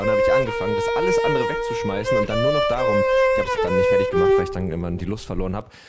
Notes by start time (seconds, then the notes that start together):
0.00 C5
0.45 A#4
2.03 C5
2.30 D5
2.77 C5
3.45 B4
3.56 A4
3.67 B4
4.11 G4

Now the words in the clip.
Und dann habe ich angefangen, das alles andere wegzuschmeißen und dann nur noch darum, ich habe es dann nicht fertig gemacht, weil ich dann immer die Lust verloren habe,